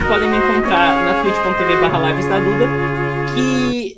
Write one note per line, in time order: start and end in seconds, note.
0.00 0.62 D#4
0.00 0.62 F#4
0.00 0.29 A#4
0.00 0.77 D#5
0.31 0.62 C5
0.63 1.24 C#4
0.63 1.58 G#4
0.63 1.24 C#5
0.77 1.24 F5
1.24 1.87 G#3
1.24 1.87 C5
1.24 1.86 D#5
1.58 1.88 F#4
1.86 3.73 C#3
1.86 3.73 F4
1.86 3.73 G#4
1.86 3.73 C#5